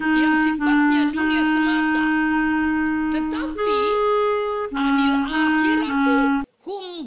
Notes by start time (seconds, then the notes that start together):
0.00 D#4
0.57 D4
1.13 D#4
3.55 G#4
4.71 C#4
5.29 D#4
5.86 C#4